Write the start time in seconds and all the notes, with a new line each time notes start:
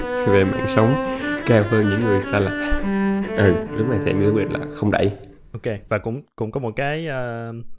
0.00 B3
0.41 C4
1.20 D4
1.41 E4
1.63 F4
1.83 D4
2.01 B3
2.23 C#4
2.44 D4
2.82 G3
3.27 A3
3.66 D3